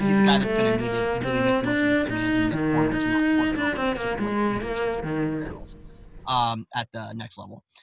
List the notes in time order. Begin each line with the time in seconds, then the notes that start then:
0.00 G3
0.43 A3
0.79 A#3
1.24 C4
1.64 D4
2.09 D#4
2.51 D#3
2.92 D#4
3.56 D4
3.76 C4
3.96 A#3
4.19 G#3
4.61 A#3
5.03 D#3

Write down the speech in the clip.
He's a guy that's going to need to really make the most of his command and nip corners and not float it over to keep it away from hitters and keep away from barrels um, at the next level.